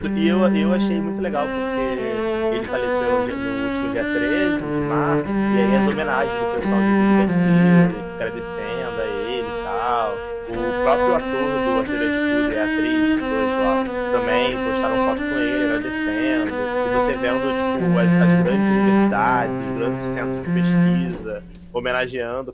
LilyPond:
\new Staff \with { instrumentName = "cello" } { \time 4/4 \tempo 4 = 91 g2 c'4 a4 | b4 cis'4 d'4 d4 | g4 ais4 g4 f4 | ais1 |
b4 c'4 d'4 dis'4 | c'4 b4 c'4 d'4 | dis'4 b4 c'4 f4 | g4 c2 f4 | }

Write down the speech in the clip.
E eu, eu achei muito legal, porque ele faleceu no, dia- no último dia 13 de março. E aí as homenagens do pessoal de Big Bang Theory, agradecendo a ele e tal. O próprio ator do A Teoria de Tudo e a atriz, os dois lá, também postaram foto com ele, agradecendo. E você vendo, tipo, as, as grandes universidades, os grandes centros de pesquisa, homenageando o